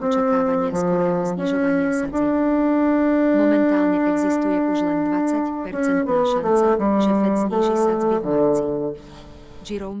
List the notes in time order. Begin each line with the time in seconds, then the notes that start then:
0.00 C4
0.71 F3
1.36 C#4
2.11 D4
5.72 C#4
6.05 B3
6.42 A3
6.78 G3
7.49 A3
8.21 D3